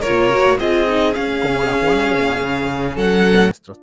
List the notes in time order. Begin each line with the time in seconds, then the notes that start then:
0.00 A#3 F4 A#4 C#5
0.31 F#4
0.58 C4 F4 G#4 D#5
0.87 D#4
1.13 C#4 F5
2.43 C#3
2.95 F#3 A4 F#5